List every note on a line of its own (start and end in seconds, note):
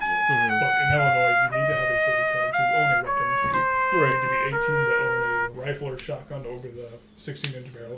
0.00 0.49 G#5
0.49 0.98 F#5
0.98 1.48 F5
1.51 2.52 D#5
2.52 3.02 F5
3.06 3.53 C#5
3.53 4.51 C5
4.51 5.52 A#4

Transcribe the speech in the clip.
Yeah. Mhm. But in Illinois, you need to have a FOID card to own a weapon. You Right. need to be 18 to own a rifle or shotgun over the 16 inch barrel,